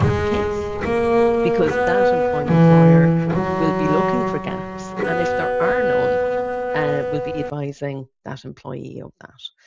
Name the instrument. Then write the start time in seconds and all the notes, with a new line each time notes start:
double bass
0.00 G#3
0.84 A#3
1.69 B3
2.48 E3
3.33 F#3
5.02 B3